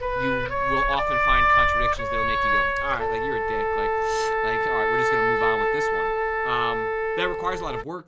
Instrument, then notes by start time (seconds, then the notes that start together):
oboe
0.00 B4
0.49 C#5
0.97 D5
1.97 C#5
2.98 A4